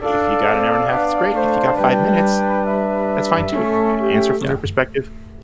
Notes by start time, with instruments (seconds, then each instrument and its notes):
0.00 double bass D4, trombone A4, flute D5 F5
0.45 double bass C4
0.89 double bass B3, trombone D4
1.32 double bass A3, flute C5
1.75 double bass G3, flute B4 G5
2.65 flute E5
3.51 double bass A3, trombone C#4, flute A4
3.98 flute G4